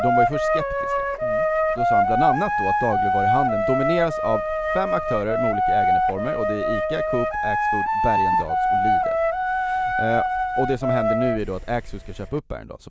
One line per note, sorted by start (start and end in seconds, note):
0.00 0.29 F5
0.30 0.58 D#5
0.58 1.17 C#5
1.18 1.76 D#5
1.77 2.03 F5
2.03 2.32 F#5
2.32 2.90 G#5
2.90 3.48 F#5
3.48 4.06 E5
4.07 5.23 D#5
5.27 5.52 E5
5.52 6.11 F#5
6.14 7.30 D#5
7.30 7.85 G#5
7.85 8.43 A5
8.47 9.03 F#5
9.03 9.31 E5
9.31 10.77 F#5
10.80 11.39 E5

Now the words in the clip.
de var ju först skeptiska. Mm. Och då sa de bland annat då att dagligvaruhandeln domineras av fem aktörer med olika ägandeformer och det är ICA, Coop, Axfood, Bergendahls och Lidl. Eh, och det som händer nu är då att Axfood ska köpa upp Bergendahls, så